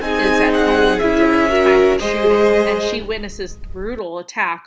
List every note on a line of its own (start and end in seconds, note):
0.00 0.98 C4
0.00 1.00 D#4
0.00 1.49 G#4
0.00 0.49 G#5
0.53 0.99 F#5
0.99 1.99 C#4
0.99 1.49 E4
0.99 1.97 E5
1.49 1.99 F#4
1.49 1.98 A#4
1.99 2.99 G#3
1.99 2.98 G#4
1.99 2.98 C5
1.99 2.97 D#5